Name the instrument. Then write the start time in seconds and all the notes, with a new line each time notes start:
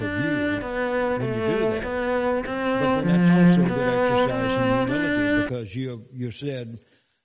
cello
0.00 D4
0.61 B3
1.21 A3
1.82 B3
2.45 C4
3.03 F3
3.69 B3
4.29 C4
4.87 D4